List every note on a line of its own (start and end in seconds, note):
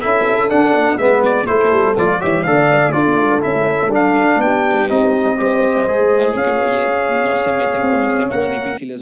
0.00 0.49 C#4
0.00 0.49 E4
0.00 0.98 A4
0.00 0.49 E5
0.49 0.97 D4
0.49 0.98 D4
0.49 0.97 F#5
0.97 1.46 G#3
0.97 1.46 B3
0.97 1.46 B4
0.97 1.22 E5
1.24 1.46 D5
1.46 1.70 A3
1.46 1.95 E4
1.46 2.19 A4
1.46 1.95 C5
1.70 1.95 G3
1.97 2.22 F3
1.97 2.20 F4
1.97 2.21 D5
2.19 2.45 E3
2.19 2.45 G4
2.19 2.43 C#5
2.19 2.43 E5
2.43 2.93 D3
2.43 2.92 A4
2.43 2.94 D5
2.43 2.91 F5
2.91 3.42 D4
2.91 3.40 F4
2.91 4.40 A4
2.91 3.40 D5
3.40 3.89 C#4
3.40 3.89 E4
3.40 3.91 E5
3.89 4.37 D4
3.89 4.88 D4
3.89 4.41 F5
4.37 4.86 B3
4.37 5.37 G4
4.37 4.89 G5
4.88 5.87 C4
4.88 5.37 D#4
4.88 6.36 D#5
5.37 5.86 G4
5.37 6.34 C5
5.87 6.34 G#3
5.87 8.30 G#4
6.34 7.80 C#4
6.34 8.78 C#5
6.34 8.30 F5
7.81 8.29 C4
8.30 8.78 A#3
8.30 8.78 A#4
8.30 8.78 F#5